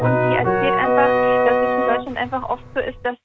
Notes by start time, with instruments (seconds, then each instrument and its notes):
0.00 tuba B2, trombone D#4, trumpet B4
0.06 horn F#4
0.43 tuba F#3, trombone F#4, horn A#4, trumpet C#5
0.83 tuba B3, horn B4, trumpet D#5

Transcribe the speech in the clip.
und die erzählt einfach, dass es in Deutschland einfach oft so ist, dass